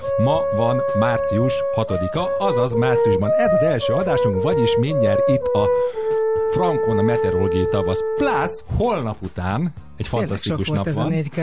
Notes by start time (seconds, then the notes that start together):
0.00 C#5
1.88 D#5
2.15 C#5
2.42 B4
2.70 A#4
3.22 D#5
3.79 C#5
4.06 B4
4.32 A#4
4.87 C#5
5.40 B4
5.93 A4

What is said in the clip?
ma van március 6-a, azaz márciusban ez az első adásunk, vagyis mindjárt itt a Frankon a meteorológiai tavasz, plusz holnap után egy fantasztikus nap van.